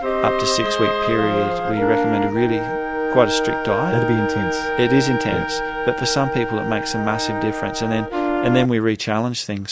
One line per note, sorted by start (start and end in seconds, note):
0.00 0.58 C4
0.00 0.59 G4
0.00 1.74 C5
0.00 1.16 D#5
0.60 1.20 G#3
0.60 1.75 G#4
1.16 1.77 F3
1.16 2.31 F5
1.75 2.30 A#3
1.75 2.33 D4
1.75 8.65 A#4
2.30 6.92 D#3
2.30 8.09 D#4
2.30 8.10 G5
6.95 8.10 D#4
8.10 8.65 D4
8.10 8.65 F4
8.10 8.65 F5